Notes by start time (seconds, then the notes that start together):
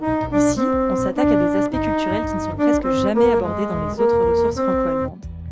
0.00 D#4
0.31 D4
0.56 C4
1.16 D4
1.71 D#4
2.57 D4
2.82 C4
3.14 A#3
3.42 G#3
3.96 A#3
4.55 C4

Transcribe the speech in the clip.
Ici, on s'attaque à des aspects culturels qui ne sont presque jamais abordés dans les autres ressources franco-allemandes.